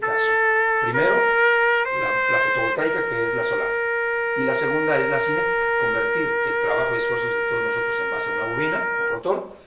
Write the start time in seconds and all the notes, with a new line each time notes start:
0.02 A4
0.93 A#4
1.85 C5
2.77 A#4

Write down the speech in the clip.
caso, primero, la, la fotovoltaica, que es la solar, y la segunda es la cinética, convertir el trabajo y esfuerzos de todos nosotros en base a una bobina, un rotor,